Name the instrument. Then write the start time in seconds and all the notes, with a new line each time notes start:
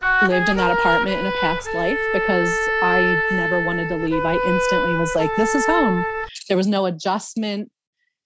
oboe
0.01 F#4
0.30 G#4
0.55 A#4
1.07 B4
1.64 A4
4.10 B4
5.17 A4